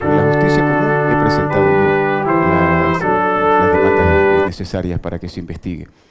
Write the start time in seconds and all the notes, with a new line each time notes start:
0.00 D3 D4 F#4 A4
1.49 G3 G4 B4
2.24 E3 E4 C5
3.00 F#3 D4 A4
3.73 G3 B4
4.10 G4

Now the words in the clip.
En la justicia común he presentado yo las, eh, las demandas eh, necesarias para que se investigue.